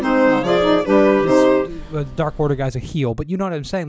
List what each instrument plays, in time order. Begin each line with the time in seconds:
0.00 bassoon G#3, saxophone C4, clarinet D#4, violin C5
0.42 bassoon F3, saxophone F4, clarinet G#4, violin D5
0.61 saxophone D#4
0.84 bassoon G3, saxophone D4, clarinet G4, violin B4
1.23 bassoon C3, saxophone D#4, violin C5